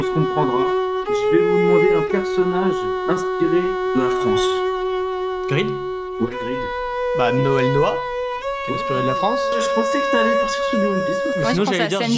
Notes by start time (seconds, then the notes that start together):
0.00 F#4
1.05 G#4
2.10 F#4
6.32 B4
8.41 C#5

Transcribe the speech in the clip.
se comprendra. Je vais vous demander un personnage inspiré de la France. Grid? Ouais, Grid. Bah, Noël Noah, qui est Ouais, inspiré de la France. Je pensais que t'allais partir sur du One Piece. ouais. Ou Ouais, sinon, je j'allais à dire Sanji.